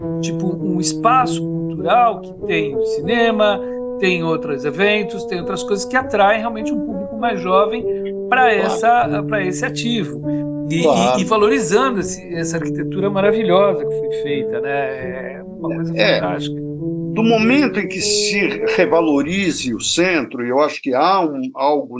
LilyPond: \new Staff \with { instrumentName = "tuba" } { \time 4/4 \tempo 4 = 100 e4 dis4 e4 fis4 | gis8 a8 b2. | ais4 b4 cis'4 d'8 cis'8 | b8 a8 g4 a4 d4~ |
d4 d'4 b4 a8 g8 | fis8 e8 d4 a2~ | a4 fis4 e4 d4 | e4 fis4 gis4 a4 | }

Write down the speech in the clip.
tipo um espaço cultural que tem o cinema, tem outros eventos, tem outras coisas que atraem realmente um público mais jovem para essa para esse ativo. E, claro. e, e valorizando esse, essa arquitetura maravilhosa que foi feita, hum. né? É uma coisa é, fantástica. Do momento em que se revalorize o centro, e eu acho que há um, algo